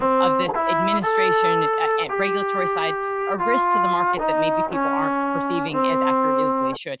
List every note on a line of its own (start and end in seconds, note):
0.00 0.48 C4
0.54 1.02 E4
1.02 2.06 A4
2.08 3.39 G4
3.39 4.17 F4
4.18 4.70 D#4
4.70 5.72 C#4
5.72 6.76 C4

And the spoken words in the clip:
of this administration and regulatory side a risk to the market that maybe people aren't perceiving as accurately as they should.